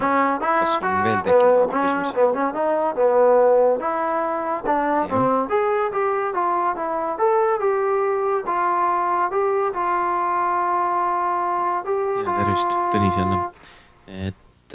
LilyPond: \new Staff \with { instrumentName = "trombone" } { \time 4/4 \tempo 4 = 142 cis'4 e'4 fis'4 b4 | cis'4 b8 cis'8 dis'4 b4~ | b4 e'2 d'4 | c'4 gis'4 g'4 f'4 |
e'4 a'4 g'2 | f'2 g'4 f'4~ | f'1 | g'4 f'2. | }